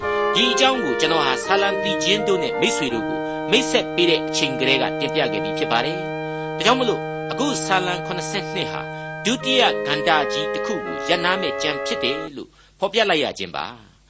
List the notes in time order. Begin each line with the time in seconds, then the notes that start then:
0.00 G#3 F4 G#4 D5
0.33 G4 C5
0.70 F4 A#4 D5
1.43 G3 D#4 A#4 D#5
1.83 D#3
2.16 A#3 F5
2.51 D4
2.89 D#3 D#4 G5
9.38 G#3 C5 D#5
10.11 G#4
10.84 C#4 C#5 E5